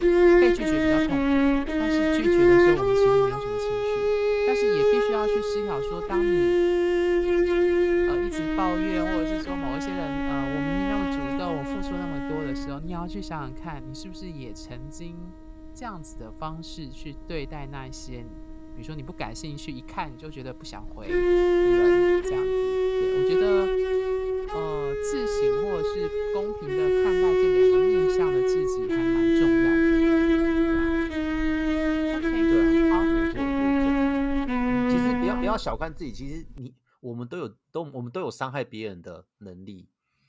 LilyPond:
\new Staff \with { instrumentName = "viola" } { \time 4/4 \tempo 4 = 54 f'8 dis'8 cis'8 dis'8 f'8 g'8 gis'4~ | gis'4. f'2 dis'8~ | dis'8 cis'2. dis'8~ | dis'1~ |
dis'2. f'4 | fis'2 gis'2 | fis'2 e'2 | dis'4 e'4 cis'4 b4 | }